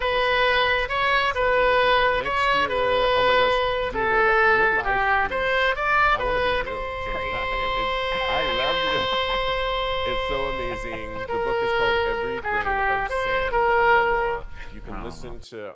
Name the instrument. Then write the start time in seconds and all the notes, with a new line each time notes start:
oboe
0.00 B4
0.88 C#5
1.35 B4
2.23 C#5
2.68 B4
3.94 A4
4.84 G4
5.30 C5
5.75 D5
6.18 B4
6.65 C5
11.28 A#4
12.43 G#4
12.64 G4
13.09 C5
13.51 A#4